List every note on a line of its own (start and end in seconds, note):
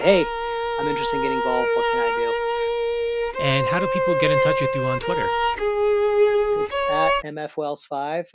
0.00 3.33 A#4
3.33 5.00 C5
5.01 5.57 A#4
5.58 6.69 G#4
6.70 7.22 C#5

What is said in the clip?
"Hey, I'm interested in getting involved. What can I do?" And how do people get in touch with you on Twitter? It's at mfwells5